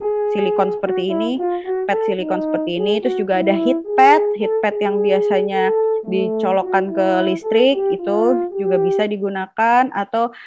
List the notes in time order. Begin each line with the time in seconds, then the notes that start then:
0.00 G#4
0.84 F#4
1.08 E4
1.38 F4
1.64 F#4
1.90 A4
2.18 D#4
2.76 G#4
3.02 F#4
3.32 E4
3.84 G#4
4.40 A4
4.68 G#4
5.50 A4
6.03 A3
6.61 F#4
6.86 E4
7.42 A4
7.72 G4
7.98 F4
8.50 G4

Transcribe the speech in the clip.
silikon seperti ini, pet silikon seperti ini, terus juga ada heat pad, heat pad yang biasanya dicolokkan ke listrik itu juga bisa digunakan atau